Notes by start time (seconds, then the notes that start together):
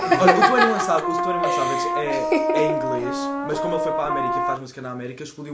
0.00 F#4
1.02 F4
2.04 D#4
3.01 C#4
3.53 D#4
4.07 F4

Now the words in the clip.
Olha, o 21 Savage, o 21 Savage é, é inglês, mas como ele foi para a América e faz música na América, explodiu